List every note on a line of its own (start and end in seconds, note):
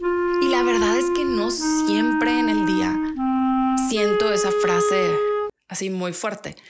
0.00 1.56 F4
1.56 3.14 D#4
3.14 3.93 C4
3.93 5.50 G#4